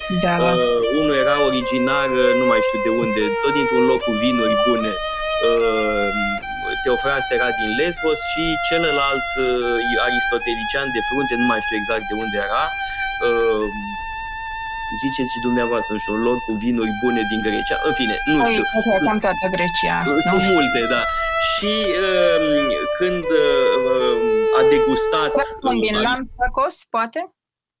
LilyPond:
\new Staff \with { instrumentName = "violin" } { \time 4/4 \tempo 4 = 75 dis''4 d''4 c''2 | ais'4 d''4 dis''4 f''4 | g''2 f''2 | g''4 gis''2 g''4~ |
g''4 a''2.~ | a''4 g''2. | a''4 f''4 e''4 d''4~ | d''4 b'4 a'2 | }